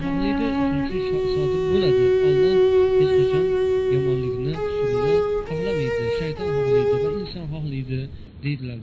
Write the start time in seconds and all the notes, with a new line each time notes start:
0.00 C#4
0.89 F#4
4.54 G#4
5.46 A#4
6.36 G#4